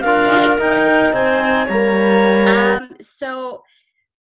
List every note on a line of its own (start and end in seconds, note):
0.00 0.58 D4
0.00 0.58 F4
0.00 1.13 A#4
0.00 0.55 F5
0.58 1.68 D#4
0.58 1.12 D#4
0.58 1.14 G5
1.12 1.67 C4
1.12 1.65 C5
1.12 1.68 G#5
1.65 2.79 G3
1.65 2.79 A#3
1.65 2.75 C#5
1.65 2.79 A#5